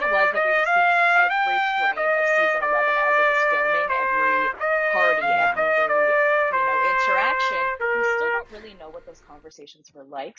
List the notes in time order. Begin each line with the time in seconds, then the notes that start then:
0.00 D5
0.34 D#5
0.66 F5
1.30 G5
1.96 D#5
2.61 D5
3.88 C5
4.59 D#5
5.21 F5
5.55 D#5
5.88 D5
6.52 C5
7.79 A#4